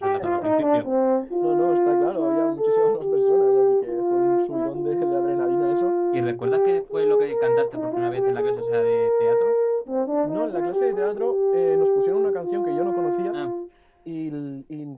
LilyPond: \new Staff \with { instrumentName = "horn" } { \time 4/4 \tempo 4 = 140 g'8 f'8 dis'8 d'8 c'4 f'4~ | f'4 e'4 a'4 g'4~ | g'4 f'4. e'8 f'4~ | f'2. g'4 |
gis'4 ais'4 dis'8 f'8 g'8 gis'8 | ais'2. c'8 d'8 | dis'8 f'8 g'8 gis'8 g'2~ | g'4 f'2. | }